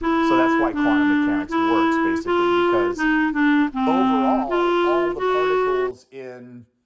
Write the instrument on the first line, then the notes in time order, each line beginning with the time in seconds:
clarinet
0.01 E4
0.72 D4
1.48 E4
2.24 F4
2.95 D#4
3.32 D4
3.72 C4
4.47 F4
5.16 F#4